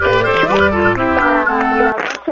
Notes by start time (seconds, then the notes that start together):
0.00 G4 B4 D5
0.23 A4 C5
0.47 G3 G4 B4
0.71 F4 A4
0.94 C4 E4 G4 E5
1.19 B3 D4
1.45 A3 C4 A4 F#5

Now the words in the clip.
que luchó para graduarse